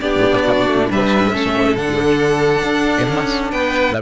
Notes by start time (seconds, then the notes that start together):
0.00 B3 D4 G4 D5
0.45 F#4
0.67 A3
0.90 G3 B4 E5
1.32 A3 C#4 A4
1.76 D3 D4 F#5
2.62 D4
3.08 C#4
3.51 B3 B4 G5